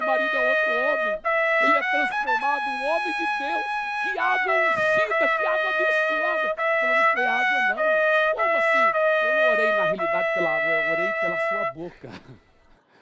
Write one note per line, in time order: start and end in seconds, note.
0.00 1.19 D#5
1.24 1.81 E5
1.81 2.10 F#5
2.11 2.25 G#5
2.26 2.40 A5
2.40 4.18 G#5
4.18 4.47 F#5
4.47 4.76 E5
4.76 5.06 D#5
5.09 5.38 E5
5.38 6.56 D#5
6.57 7.15 E5
7.15 7.75 F#5
7.76 8.36 D#5
8.37 8.93 E5
8.93 9.97 D#5
9.98 11.76 E5